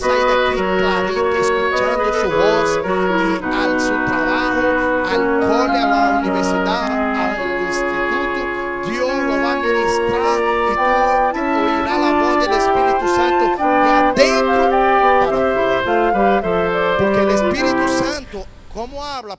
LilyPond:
<<
  \new Staff \with { instrumentName = "flute" } { \time 4/4 \tempo 4 = 106 dis''4 cis''2 dis''4 | cis''2 b'2~ | b'4 cis''8 dis''8 f''4 dis''4~ | dis''4 cis''2. |
gis''4 ais''2 g''4 | a''2 g''4 a''4 | g''4 e''8 f''8 g''4 e''4 | f''4 e''8 d''4. c''4 | }
  \new Staff \with { instrumentName = "oboe" } { \time 4/4 b'4 ais'4 cis''4. b'8~ | b'4 ais'4 fis'2~ | fis'2 f'4 ais'4 | gis'1 |
cis''2 d''2 | e''4 d''4. c''4. | d''4 c''4 d''4 c''4~ | c''8 b'8 c''4. b'8 g'4 | }
  \new Staff \with { instrumentName = "clarinet" } { \time 4/4 fis'2.~ fis'8 gis'16 a'16 | gis'4 fis'8 e'8 dis'2~ | dis'4 cis'2. | c'4 f'2.~ |
f'1 | e'4 f'4 g'4 f'4 | d'4 g'2. | f'8 g'8 a'4 g'8. f'16 e'4 | }
  \new Staff \with { instrumentName = "bassoon" } { \time 4/4 b4 fis4 ais4 b4 | e4 fis4 b,2 | b4 ais4 gis4 fis4 | gis4 cis2. |
cis'4 ais2 b4 | cis'4 d'4 e'4 f'4 | b4 c'4. b8 c'8 e'8 | a8 g8 f4 g4 c4 | }
>>